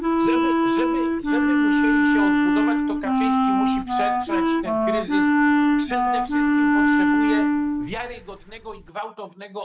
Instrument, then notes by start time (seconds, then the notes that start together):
clarinet
0.00 E4
1.22 D4
3.03 C4
3.85 B3
4.26 E4
4.63 A3
5.07 D4
5.86 B3
6.27 D4